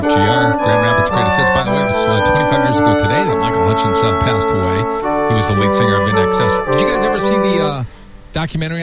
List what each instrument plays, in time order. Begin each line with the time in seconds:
0.00 bassoon D4, trombone D4, saxophone A4, oboe F#5
0.30 bassoon C#4
0.57 bassoon B3, saxophone D5, oboe G#5
0.84 trombone E4
1.09 bassoon F#3, trombone F#4, oboe A5
1.38 saxophone C5
1.63 bassoon G3, trombone E4, saxophone B4, oboe G5
1.91 bassoon A3
2.16 bassoon B3, trombone D4
2.46 bassoon C#4
2.72 bassoon D4, saxophone A4, oboe F#5
3.25 bassoon A3, trombone C#4, oboe E5
5.01 bassoon D3, trombone F#4, oboe D5
5.53 bassoon G3, trombone G4, saxophone B4
6.09 bassoon F#3, saxophone A4, trombone A4
6.36 saxophone B4
6.65 bassoon D3, trombone G4, saxophone C5
6.93 trombone F#4
7.18 bassoon G3, trombone G4, saxophone B4